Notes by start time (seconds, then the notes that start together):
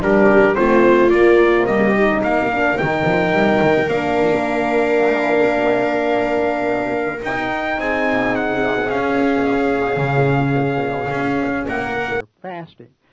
0.00 G3 D4 G4 A#4
0.54 A3 C4 F4 C5
1.09 A#3 D5
1.65 G3 G4 D#5
1.95 D#4
2.23 A#3 A#4 F5
2.51 D4
2.76 D#3 D#4 G5
3.04 F3
3.32 G3
3.61 D#3
3.87 A#3 D4 F5
7.22 D#4 G5
7.77 C4 G#4 G#5
8.35 F#5
8.89 C#4 F5
9.96 C#3
11.10 C#4
11.67 A#3 A#4 F#5